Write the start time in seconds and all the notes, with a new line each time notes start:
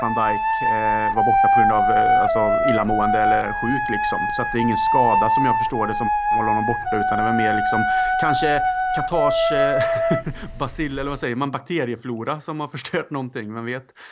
0.00 A5
1.15 G5
1.71 F#5
2.26 E5
2.86 F#5
3.43 G#5
4.56 A5
5.72 G#5
6.83 F#5
9.10 E5